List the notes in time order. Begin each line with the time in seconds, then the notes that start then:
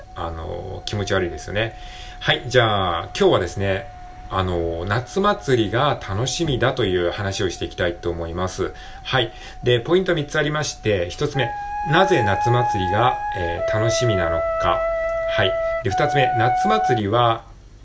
0.00 F#5
11.34 G#5
13.56 E5
15.87 F#5